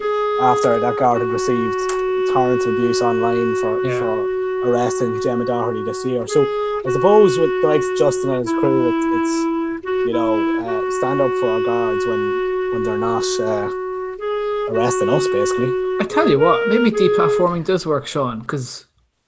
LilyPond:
\new Staff \with { instrumentName = "clarinet" } { \time 4/4 \tempo 4 = 110 gis'2 fis'2~ | fis'1~ | fis'2.~ fis'8 gis'8~ | gis'8 fis'2. e'8~ |
e'2 fis'8 e'4 fis'8~ | fis'1~ | fis'2 gis'4 fis'4~ | fis'4. gis'8 ais'4 gis'4 | }